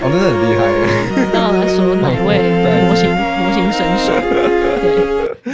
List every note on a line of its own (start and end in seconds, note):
0.00 0.54 A#3
0.00 1.05 F4
0.00 2.12 A#4
0.00 1.06 C#5
0.54 1.07 G#3
1.07 2.12 F#3
1.07 2.11 F#4
1.07 2.11 D#5
2.11 3.17 F3
2.11 3.16 C4
2.11 3.17 A4
2.11 5.27 F5
3.16 3.69 A#3
3.16 3.69 C#4
3.16 4.21 A#4
3.69 4.23 C4
3.69 4.21 D#4
4.21 5.27 C#4
4.21 4.73 F4
4.21 5.26 G#4
4.75 5.27 G#4